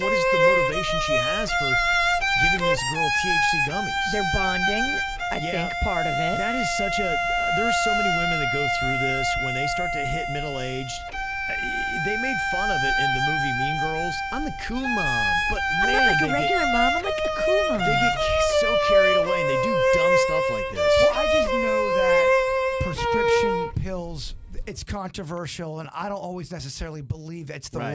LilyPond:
\new Staff \with { instrumentName = "violin" } { \time 4/4 \tempo 4 = 81 c''4 dis''4 f''4 g''8 c''16 ais''16 | gis''4 g''2 f''4~ | f''1~ | f''2. g''4~ |
g''1 | gis''4 g''4 f''4 dis''4 | f''8 dis''8 d''4 c''2 | d''8 dis''8 c''2 ais'4 | }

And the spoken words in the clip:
What is the motivation she has for giving this girl THC gummies? They're bonding. I Yeah, think part of it. That is such a. Uh, there's so many women that go through this when they start to hit middle aged. Uh, they made fun of it in the movie Mean Girls. I'm the cool mom, but man, I'm not like they a get- regular mom. I'm like a cool mom. they get so carried away and they do dumb stuff like this. Well, I just know that prescription pills it's controversial and I don't always necessarily believe it's the Right.